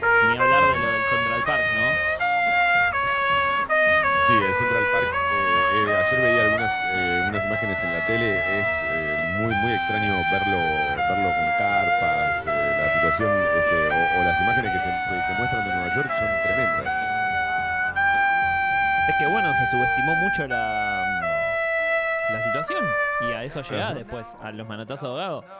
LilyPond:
\new Staff \with { instrumentName = "trumpet" } { \time 4/4 \tempo 4 = 82 ais'8 c''8 cis''4 dis''4 f''4 | cis''4 dis''8 cis''8 b'4 cis''4 | dis''4 fis''4 e''2~ | e''4 g''2 f''4~ |
f''4 e''4 d''4 g''4 | fis''2 e''4 fis''4~ | fis''8 g''2.~ g''8 | fis''4 e''2 d''4 | }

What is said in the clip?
Ni hablar de lo del Central Park, ¿no? Sí, el Central Park. eh, eh, ayer veía algunas eh, unas imágenes en la tele. Es eh, muy muy extraño verlo verlo con carpas. eh, la situación este, o, o las imágenes que se que muestran de Nueva York son tremendas. Es que bueno, se subestimó mucho la, mm, la situación y a eso llega Ajá. después, a los manotazos de ahogado.